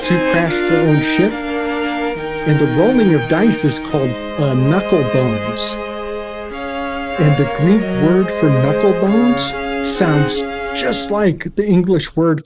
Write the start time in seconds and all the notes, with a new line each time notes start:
0.00 C4 D#4 C5 G#5
0.44 D4 F4 A#4 F5
0.85 D#4 G5
1.28 A#3 D4 F5
2.15 D#3 D#4 G5
3.88 G#3 C5 D#5
4.35 G#4
6.50 C#4 C#5 F5
7.14 C4
7.34 A#3 A#4
7.57 G#3
7.79 F#3 D#5
8.19 G#3 G#4 C5
9.07 C#3 C#5 F5
9.50 C#4 G#4
9.93 C4 D#4 F#5
10.34 C#4 F5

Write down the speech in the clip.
to crash their own ship. And the rolling of dice is called uh, knuckle bones. And the Greek word for knuckle bones sounds just like the English word